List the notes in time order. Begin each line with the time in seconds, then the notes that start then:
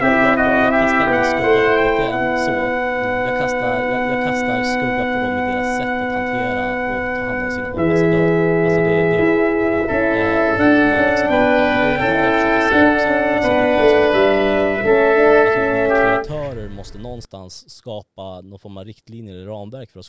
0.00 C4 E4 G4 E5
0.36 F#4 D#5
0.71 G4 E5
1.07 B3 F#5
1.41 A3 C5
1.76 G5
2.11 B3 B4 F#5
2.82 D#4
7.76 E3 G#4 E5
9.18 E4
9.87 C#4 E4 A4
10.57 D4 F#5
10.97 C#4
11.28 B3 B4 G5
11.99 C#4 E4 A4
12.70 D4 F#5
13.06 C#4
13.42 B3 B4
13.79 A3
14.12 G3 E5
14.83 A3 C#4 A4
15.15 D4
15.54 C#4
15.89 G4